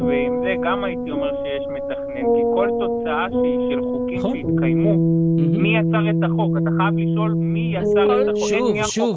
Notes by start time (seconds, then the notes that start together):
0.00 B3
1.13 C#4
2.21 A#3
3.31 B3
4.43 E3
7.79 G#3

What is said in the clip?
ועם זה, גם הייתי אומר שיש מתכנן, כי כל תוצאה שהיא של חוקים נכון. שהתקיימו, מהמם. מי יצר את החוק? אתה חייב לשאול מי יצר כל- את החוק. שוב, איך נהיה שוב,